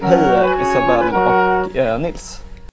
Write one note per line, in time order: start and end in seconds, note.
0.00 0.56 F#3
0.00 0.25 C#4
0.00 0.41 A#4
0.00 0.43 F#5
0.25 0.81 F#4
0.41 0.55 B4
0.41 1.10 G#5
0.56 1.12 C#3
0.56 0.99 C#5
0.82 1.10 F4
1.00 1.11 B4
1.10 1.69 F#3
1.10 1.68 F#4
1.10 1.67 A#4
1.10 1.66 F#5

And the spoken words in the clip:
Hej Isabelle och eh, Nils!